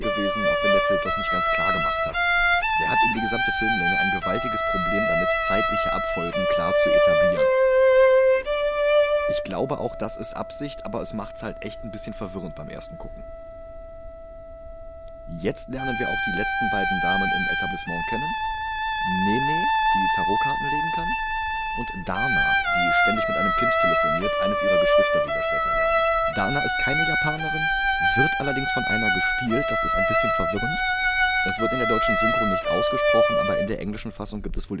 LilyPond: \new Staff \with { instrumentName = "violin" } { \time 4/4 \tempo 4 = 57 d''4 e''4 f''8 a''8 g''4 | e''2 d''4 c''4 | d''4 e''2.~ | e''2. g''4~ |
g''4 a''2.~ | a''4 g''8 f''8 e''4 d''4 | e''4 fis''4 g''4 fis''4 | e''4 fis''4 e''4 d''4 | }